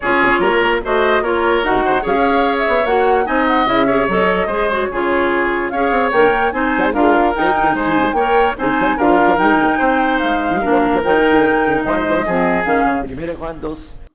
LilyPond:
<<
  \new Staff \with { instrumentName = "flute" } { \time 4/4 \tempo 4 = 147 cis''2 dis''4 cis''4 | fis''4 f''4~ f''16 e''8. fis''4 | gis''8 fis''8 e''4 dis''4. cis''8~ | cis''2 f''4 g''4 |
gis''4 f''4 g''4 gis''4 | g''4 gis''4 f''4 g''4~ | g''4 f''2 g''4~ | g''4 dis''2 f''4 | }
  \new Staff \with { instrumentName = "oboe" } { \time 4/4 gis'4 ais'4 c''4 ais'4~ | ais'8 c''8 cis''2. | dis''4. cis''4. c''4 | gis'2 cis''2 |
c''4 ais'2 c''4 | cis''4 c''4 ais'2 | c''2 ais'2~ | ais'4 c''4 gis'2 | }
  \new Staff \with { instrumentName = "clarinet" } { \time 4/4 f'2 fis'4 f'4 | fis'4 gis'2 fis'4 | dis'4 e'8 gis'8 a'4 gis'8 fis'8 | f'2 gis'4 ais'4 |
dis'4 f'4 dis'2 | ais'4 dis'4 f'4 dis'4~ | dis'2 d'4 dis'4~ | dis'2 c'4 cis'4 | }
  \new Staff \with { instrumentName = "bassoon" } { \time 4/4 cis'4 ais4 a4 ais4 | dis'4 cis'4. b8 ais4 | c'4 cis'4 fis4 gis4 | cis2 cis'8 c'8 ais4 |
c'4 d'4 dis'4 gis4 | ais4 c'4 d'4 dis'4 | c'4 gis4 ais4 dis4~ | dis4 gis4 f4 dis8 cis8 | }
>>